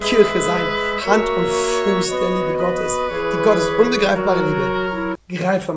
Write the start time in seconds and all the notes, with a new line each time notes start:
0.00 G#3 G#4 B4 E5
1.02 A#3 F#4 C#5
2.07 B3 D#5
2.58 B4
3.09 E3 G#4 C#5
4.12 F#3 F#4 A#4
4.92 E4